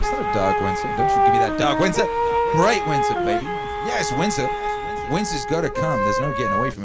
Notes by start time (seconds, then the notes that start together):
0.01 G#4
0.97 G4
1.46 D#4
1.94 A#4
2.68 G#4
3.15 F4
3.44 G#4
5.74 C5
6.22 C#5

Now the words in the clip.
it's not a dark winter. Don't you give me that dark winter. Bright winter, baby. It's winter. Winter's got to come. There's no getting away from